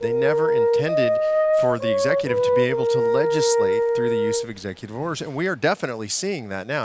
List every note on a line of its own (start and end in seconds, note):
0.00 0.85 A#4
0.85 1.76 D#5
1.79 2.24 C#5
2.25 2.69 B4
2.69 4.50 A#4